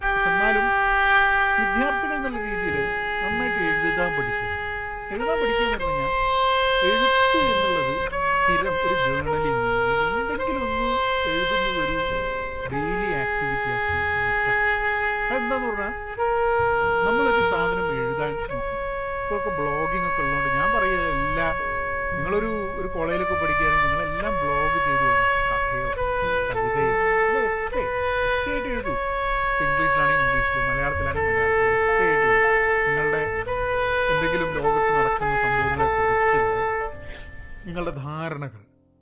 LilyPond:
\new Staff \with { instrumentName = "oboe" } { \time 4/4 \tempo 4 = 52 g'2 gis'2~ | gis'8 ais'8 c''2 cis''8 c''8 | ais'4 c''2 gis'4~ | gis'2 ais'2 |
cis''1 | d''4 cis''4. b'8 a'4 | b'4 cis''2 a'4~ | a'4 b'4 a'8 gis'8 a'4 | }